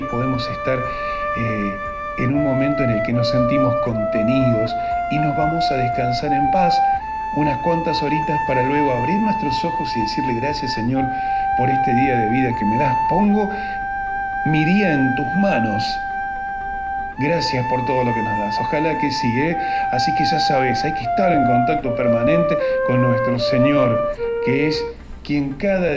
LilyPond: \new Staff \with { instrumentName = "flute" } { \time 4/4 \tempo 4 = 77 d''2. e''4 | d''4 e''4 f''2 | g''4 a''2.~ | a''2 g''2 |
a''4 g''2.~ | g''2 a''2~ | a''4 g''2 f''4 | d''4 c''4 d''4 ais'4 | }